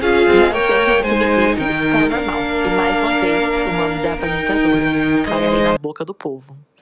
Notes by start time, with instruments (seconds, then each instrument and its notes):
0.00 cello C#4, viola F4, violin G#4 F5
0.26 cello C4
0.50 cello A#3, viola A#4, violin C#5 G5
1.02 cello G#3, viola D#4, violin C5 G#5
1.56 cello D#3, violin A#4 G5
2.09 cello A#3, viola D4, violin F5
4.19 cello D#4, viola D#4, violin G5
4.73 cello D#3
5.25 cello G#3, violin C5 D#5